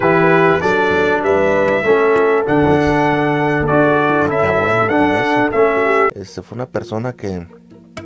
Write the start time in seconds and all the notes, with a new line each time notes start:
0.00 E3 E4 G4 B4
0.60 F#3 D4 A4 D5
1.22 G3 B4 E5
1.83 A3 C#4 A4
2.45 D3 D4 F#5
3.66 D4 F#4 D5
4.28 C#4 E4 E5
4.88 D4 F#5
5.51 A3 C#4 E5
5.83 G4